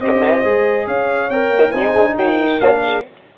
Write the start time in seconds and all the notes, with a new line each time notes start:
0.00 C4 G4 C5 D#5
0.44 G#3 G#4
0.86 C#4 C#5 F5
1.29 C4 A#4 G5
1.50 A#3
1.71 C4 D#4 C5 G#5
1.95 D4
2.16 D#4 A#4 G5
2.60 A#3 D4 F5
2.83 G#4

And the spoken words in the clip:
commandments, then you will be censored,